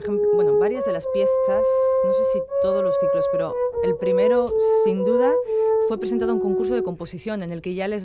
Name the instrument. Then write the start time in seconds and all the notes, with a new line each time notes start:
horn
0.00 G#4
0.74 C#5
1.02 C5
2.48 C#5
3.48 B4
3.73 A#4
3.99 B4
4.47 A4
4.96 B4
5.45 A4
5.96 F#4